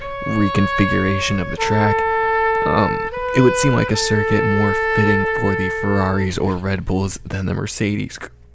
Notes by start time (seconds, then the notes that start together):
0.00 C#5
1.57 A4
3.12 B4
3.92 A4